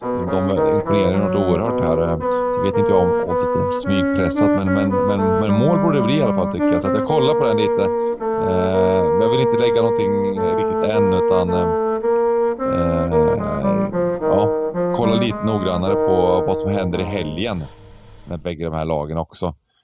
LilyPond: \new Staff \with { instrumentName = "bassoon" } { \time 4/4 \tempo 4 = 110 b,8 cis8 dis8 e8 fis4 b,4 | b4 ais4 b4 cis'4 | d'8 cis'8 b8 a8 g2 | d'8 c'8 ais2 a4 |
ais2. a4 | ais4 a4 ais4 c'4 | ais8 gis8 g8 f8 dis4 f8 g8 | gis4 dis2 gis,4 | }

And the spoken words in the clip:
De imponerar något oerhört här. Eh, jag vet inte jag om oddset är smygpressat, men, men, men, men mål borde det bli i alla fall tycker jag. Så att jag kollar på den lite. Eh, men jag vill inte lägga någonting riktigt än, utan eh, ja, kolla lite noggrannare på vad som händer i helgen med bägge de här lagen också.